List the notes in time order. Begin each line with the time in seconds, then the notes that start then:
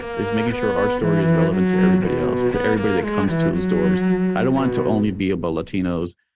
0.00 A#3
0.51 B3
1.02 E3
1.52 F#3
2.05 B2
2.53 B3
2.78 A#3
3.03 G#3
3.29 E3
3.53 F#3
4.54 B2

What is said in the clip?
is making sure our story is relevant to everybody else, to everybody that comes to those doors. I don't want to only be about Latinos